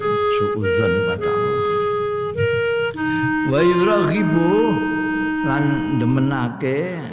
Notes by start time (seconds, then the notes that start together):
0.00 G#4
0.61 A#4
1.18 G#4
2.34 A#4
2.94 D#4
3.54 F4
4.12 D#4